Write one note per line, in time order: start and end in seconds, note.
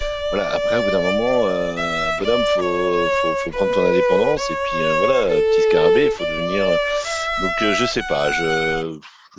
0.00 1.76 D5
1.76 2.20 E5
2.24 2.60 D5
2.60 3.49 C#5
3.52 4.37 B4
4.37 5.25 C#5
5.28 6.16 A4
6.18 7.04 D5
7.04 7.92 E5
7.96 8.83 F#5